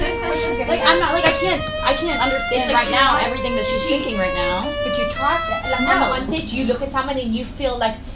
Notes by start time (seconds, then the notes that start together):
0.01 A#4
0.78 C5
1.04 C#5
1.55 D#5
2.07 F5
2.57 D#5
2.82 C#5
3.10 C5
4.10 C#5
4.62 D5
5.14 E5
5.62 F5